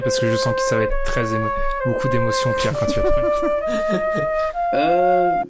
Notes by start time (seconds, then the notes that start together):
0.00 C5
0.90 C#5
1.80 C5
2.72 D5
3.60 D#5
4.52 F5